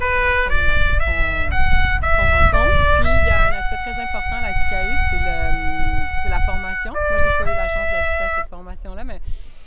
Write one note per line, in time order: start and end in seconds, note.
0.00 0.49 B4
0.49 0.99 D5
0.99 1.50 E5
1.50 2.01 F#5
2.02 2.52 E5
2.52 3.03 D5
3.04 3.51 E5
3.51 6.91 F#5
6.93 7.44 D5
7.45 8.46 E5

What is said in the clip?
différentes problématiques qu'on rencontre. Puis, il y a un aspect très important à la SICAE, hum, c'est la formation. Moi, j'ai pas eu la chance d'assister à cette formation-là, mais